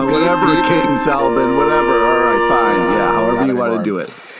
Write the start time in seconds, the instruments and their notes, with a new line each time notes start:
0.00 bassoon C4, clarinet D#4, oboe C5, flute A5
1.17 bassoon A#3, clarinet F4, oboe D5, flute A#5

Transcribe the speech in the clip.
Uh, Pete? whatever, Pete? Kings, Albin, whatever. All right, fine. Yeah, Yeah, however not you want to do it.